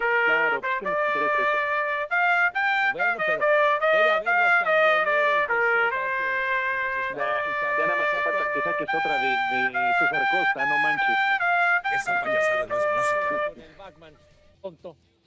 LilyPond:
\new Staff \with { instrumentName = "trumpet" } { \time 4/4 \tempo 4 = 142 ais'4. c''8 d''2~ | d''4 f''4 g''4 f''8 dis''8 | d''4 dis''4 f''4 dis''4 | d''4 ais'4 c''2~ |
c''4 d''2.~ | d''4 g''2 f''4 | g''4 gis''4 g''4 f''4 | g''8 f''8 dis''4 d''2 | }